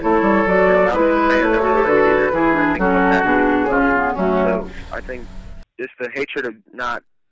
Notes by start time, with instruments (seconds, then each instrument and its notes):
0.00 bassoon A3, clarinet E4, oboe A4, flute C#5
0.21 bassoon G3
0.46 bassoon F#3, clarinet F#4, flute D5
0.92 bassoon G#3, clarinet E4, oboe B4, flute B4
1.39 bassoon A3, flute C#5
1.60 clarinet F#4, oboe A4
1.74 clarinet G4
1.84 bassoon D3, clarinet F#4, flute B4
2.32 bassoon E3, clarinet E4, oboe G#4
2.53 clarinet D4
2.77 bassoon F#3, clarinet C#4, oboe F#4, flute A4
3.22 bassoon B2, clarinet D4, flute G#4
3.67 bassoon C#3, clarinet C#4, oboe F4
3.94 clarinet B3
4.13 bassoon F#3, clarinet A3, oboe C#4, flute F#4